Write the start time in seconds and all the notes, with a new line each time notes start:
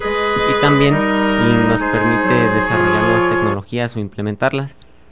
0.00 G#3 G#4 B4 D#5
0.89 G3 D#4 A#4
1.79 G#3 G#4 C5
2.22 F#3
2.66 F3 F4 C#5